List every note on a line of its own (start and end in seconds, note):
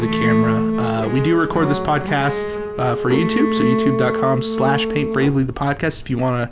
0.00 1.03 A3
1.04 1.56 G#3
1.57 2.07 F#3
2.07 3.10 G#3
3.13 5.20 A3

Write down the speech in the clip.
the camera. Uh, we do record this podcast uh, for YouTube, so YouTube.com/slash Paint Bravely the podcast. If you want